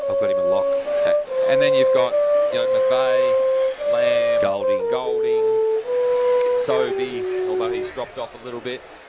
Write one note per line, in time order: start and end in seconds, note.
0.00 0.83 C#5
0.84 1.26 D5
1.27 2.10 C5
2.10 2.50 D5
2.50 3.75 C5
3.77 4.59 D5
4.59 4.79 C5
4.79 5.00 A#4
5.02 5.84 A4
5.84 6.67 B4
6.67 6.86 A4
6.86 7.07 G4
7.09 7.92 F#4